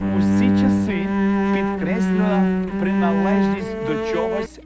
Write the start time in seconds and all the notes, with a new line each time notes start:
0.00 G2
0.89 G3
1.78 F#3
2.69 G3
3.58 A3